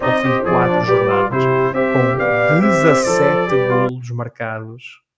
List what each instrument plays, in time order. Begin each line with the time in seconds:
0.00 tuba C4, trombone D#4, horn D5, trumpet D#5
0.21 trombone G4, horn C5
0.45 tuba F3, trombone G#4, trumpet D5
0.67 trombone D4
0.87 tuba G3, trombone G4, horn B4
1.10 trombone F4
1.30 tuba C3, trombone E4, horn G4, trumpet C5
1.71 tuba C4, trombone G4, horn C5, trumpet E5
2.18 tuba B3, horn D5, trumpet F5
2.61 tuba C4, horn C5, trumpet E5
3.03 tuba F3, trombone A4, trumpet D5
3.47 tuba G3, trombone G4, horn B4
3.69 trombone F4